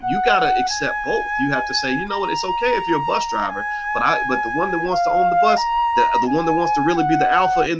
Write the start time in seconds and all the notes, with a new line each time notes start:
0.00 F#5
0.68 G#5
2.09 A#5
3.48 G#5
4.90 F5
5.56 A#5
6.26 G#5
6.95 F#5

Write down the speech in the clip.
you got to accept both. You have to say, you know what, it's okay if you're a bus driver, but I, but the one that wants to own the bus, the the one that wants to really be the alpha in